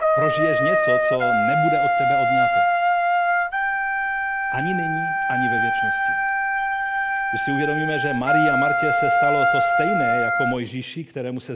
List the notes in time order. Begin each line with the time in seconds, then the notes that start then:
0.00 D#5
1.19 F5
3.51 G5
8.25 F5